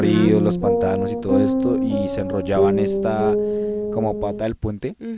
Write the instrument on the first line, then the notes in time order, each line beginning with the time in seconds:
tuba
0.00 F3
0.62 A#3
1.28 C4
1.89 C#4
2.55 G3
3.17 G#3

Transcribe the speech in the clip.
ríos, los pantanos y todo esto y se enrollaban esta como pata del puente.